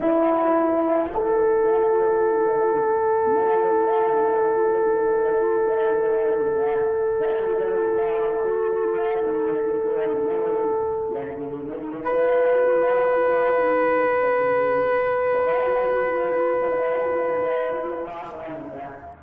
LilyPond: \new Staff \with { instrumentName = "horn" } { \time 4/4 \tempo 4 = 106 e'2 a'2~ | a'1~ | a'1~ | a'1~ |
a'1~ | a'4~ a'16 b'2~ b'8.~ | b'1~ | b'1 | }